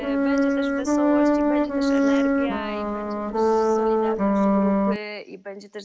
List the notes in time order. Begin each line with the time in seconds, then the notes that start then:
0.00 C#4
0.84 D4
1.67 C#4
2.48 G#3
3.31 A3
4.17 G3